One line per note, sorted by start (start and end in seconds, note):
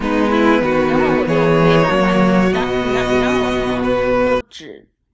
0.00 0.61 G#3
0.00 1.87 B3
0.00 0.30 D#4
0.00 1.27 B4
0.30 0.62 E4
0.61 1.24 D#3
0.61 1.26 F#4
1.26 1.89 E3
1.26 1.87 G#4
1.26 2.53 C#5
1.87 2.53 F#3
1.87 2.50 A#3
1.87 4.39 F#4
2.52 4.41 B2
2.52 4.41 B3
2.52 3.79 D#5
3.83 4.41 B4